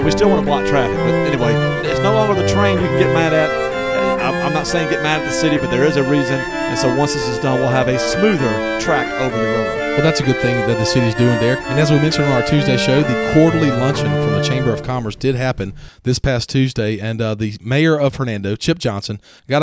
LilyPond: <<
  \new Staff \with { instrumentName = "violin" } { \time 4/4 \tempo 4 = 129 g'8 a'8 b'4 c''4 d''4 | e''4 d''4 c''4 e''4 | f''4 gis''4 g''2 | a''1~ |
a''4 g''4 a''8 g''8 f''4 | e''4 f''4 g''4 a''4 | ais''4 a''8 g''8 f''4 g''4 | f''4 e''4 d''2 | }
  \new Staff \with { instrumentName = "horn" } { \time 4/4 d'4 g'2 a'8 b'8 | c''4 b'4 g'4 c''4~ | c''2 cis''4 c''4~ | c''2 e''4 a'4 |
d''2 cis''4 a'8 d''8 | cis''4 d''4 c''2 | d''4 e''4 d''2~ | d''4 cis''4 a'2 | }
  \new Staff \with { instrumentName = "cello" } { \time 4/4 b8 c'8 d'4 e'4 f'4 | g'4. f'8 e'4 g'4 | c'4 f'2 e'4 | f'2 e'4 f'4~ |
f'4 e'8 d'8 e'4 f'8 g'8 | a'2 g'4 f'4~ | f'4 e'4 a'4 ais'4 | a'4. g'8 f'2 | }
  \new Staff \with { instrumentName = "double bass" } { \time 4/4 g2 e4 d4 | c4 g,4 c4 c'8 ais8 | gis8 g8 f4 ais4 c'4 | f4 f'8 e'8 d'8 cis'8 d'8 c'8 |
ais8 a8 ais4 a4 d'4 | a4 d'4 e'4 f'8 e'8 | d'4 cis'4 d'4 g4 | a4 a,4 d2 | }
>>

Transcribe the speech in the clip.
We still want to block traffic. But anyway, it's no longer the train you can get mad at. I, I'm not saying get mad at the city, but there is a reason. And so once this is done, we'll have a smoother track over the railroad. Well, that's a good thing that the city's doing, Derek. And as we mentioned on our Tuesday show, the quarterly luncheon from the Chamber of Commerce did happen this past Tuesday, and uh, the mayor of Hernando, Chip Johnson, got